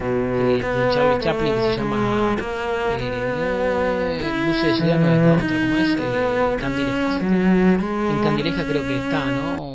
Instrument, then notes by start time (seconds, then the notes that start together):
cello
0.00 B2
0.61 B3
1.20 A3
1.78 G#3
2.40 A#3
2.99 B3
4.21 E4
4.79 E3
5.40 D#4
5.98 B3
6.61 C#4
7.20 F#3
7.79 G#3
8.39 C#4